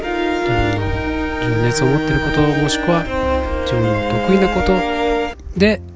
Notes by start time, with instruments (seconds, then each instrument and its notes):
0.00 cello D#4, viola F4, violin A#4 F5
0.44 cello D4
0.76 viola D#4, cello D#4, violin G5
1.54 cello D#3
2.28 cello D#4
2.68 cello D4
3.05 cello C4, violin C5
3.44 cello A#3
3.82 cello G#3, violin F5
4.54 cello A#3, viola D4, violin A#4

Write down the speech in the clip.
自分の情熱を持っていることもしくは自分の得意なことで、